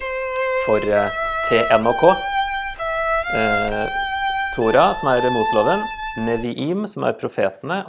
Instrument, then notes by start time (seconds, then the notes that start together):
violin
0.00 C5
0.94 E5
1.83 G5
2.78 E5
3.23 F5
3.70 G5
4.60 A5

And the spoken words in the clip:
For eh, TNOK. Eh, Tora, som er Moseloven. Neviim, som er profetene.